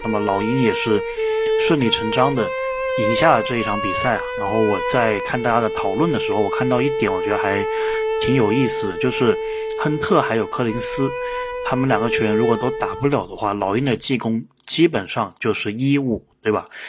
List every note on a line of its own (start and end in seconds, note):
0.00 1.15 A#4
1.15 1.75 A4
1.78 2.35 A#4
2.35 3.53 C5
3.54 4.12 C#5
4.12 5.31 B4
5.32 10.67 A4
10.67 11.86 B4
11.87 13.06 A4